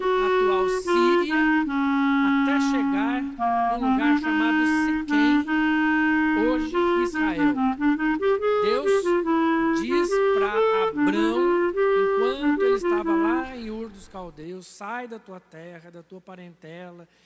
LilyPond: \new Staff \with { instrumentName = "clarinet" } { \time 4/4 \tempo 4 = 143 fis'2 f'4 dis'4 | cis'1 | ais4 c'8 d'8 dis'2 | d'4 dis'2. |
f'4 dis'8 d'8 c'8 d'8 dis'8 g'8 | gis'4 g'8 f'8 e'4. f'8 | g'4 a'4 d'8 e'8 f'4 | g'4. d'8 g'8 f'8 e'4 | }